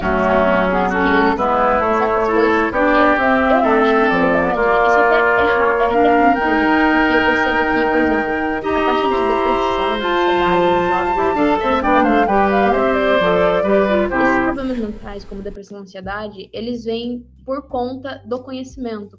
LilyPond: <<
  \new Staff \with { instrumentName = "flute" } { \time 4/4 \tempo 4 = 132 fis'4. gis'8 a'4 b'4 | cis''2 d''4 e''4~ | e''4 d''2. | cis''4 f''4 g''2~ |
g''2. ais''4~ | ais''2 a''2~ | a''2 g''8 f''8 g''8 f''8 | e''8 d''2~ d''8 c''4 | }
  \new Staff \with { instrumentName = "oboe" } { \time 4/4 cis'2 fis'4 e'4~ | e'4 a'4 g'2 | a'2 f'2~ | f'4 ais'2.~ |
ais'2. dis''4 | c''1~ | c''4 f''8 e''8 d''8 c''8 b'4 | c''2 b'4 g'4 | }
  \new Staff \with { instrumentName = "clarinet" } { \time 4/4 a4. b8 cis'4 b4 | a4 e'4 d'4 c'4~ | c'2 ais2~ | ais4 d'4 dis'2~ |
dis'2. g'4~ | g'2 f'2~ | f'8 g'8 a'4 d'4 g'4~ | g'4 a'4 g'8 f'8 e'4 | }
  \new Staff \with { instrumentName = "bassoon" } { \time 4/4 fis2. gis4 | a2 b4 c'4 | a4 f4 ais2~ | ais2 dis'2~ |
dis'4 dis2 dis'4 | e'2 f'4 f4 | f'8 e'8 d'8 c'8 b8 a8 g4 | c'4 f4 g4 c4 | }
>>